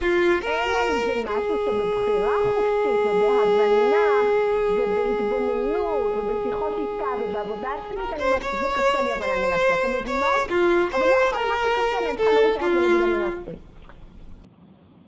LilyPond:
\new Staff \with { instrumentName = "violin" } { \time 4/4 \tempo 4 = 143 f'4 ais'2 gis'4~ | gis'1~ | gis'1~ | gis'1~ |
gis'2. ais'8 c''8 | cis''2 c''2 | cis''4 f'4 c''4 ais'4~ | ais'4 a'4 f'2 | }